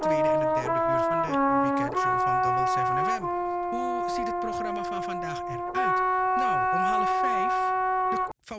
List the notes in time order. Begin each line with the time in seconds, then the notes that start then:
0.00 D#4
0.65 E4
1.28 C#4
1.92 F#4
3.20 F4
5.74 F#4